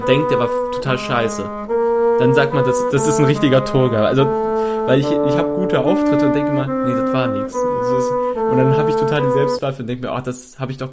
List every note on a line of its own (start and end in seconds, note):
0.00 0.81 B3
0.86 1.67 G#3
1.67 2.49 A#3
2.49 2.91 B3
2.95 3.33 A3
3.33 4.16 G#3
4.17 5.00 A3
5.00 5.83 D3
5.83 6.65 D4
6.65 7.48 C4
7.52 8.34 B3
8.34 9.16 A3
9.16 9.57 B3